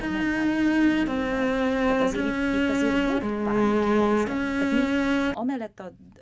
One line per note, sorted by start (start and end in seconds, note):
0.00 1.06 D#4
1.06 2.13 C4
2.14 3.21 C#4
3.21 4.27 G#3
4.27 5.34 C#4